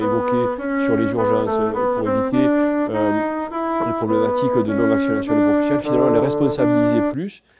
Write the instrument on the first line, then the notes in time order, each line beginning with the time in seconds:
bassoon
0.00 B3
0.57 C#4
1.17 B3
1.45 A3
1.73 B3
2.04 C4
2.31 D4
2.93 D#4
3.50 E4
4.06 B3
4.66 C#4
5.26 D4
5.83 D3
6.56 D4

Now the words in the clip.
évoquées sur les urgences, pour éviter les problématiques de non-vaccination des professionnels, finalement les responsabiliser plus